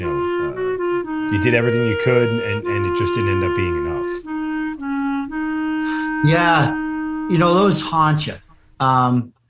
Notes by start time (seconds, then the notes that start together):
0.00 F4
0.53 F#4
0.77 F4
1.03 D#4
1.57 A#4
2.62 F4
4.22 D#4
4.77 C#4
5.28 D#4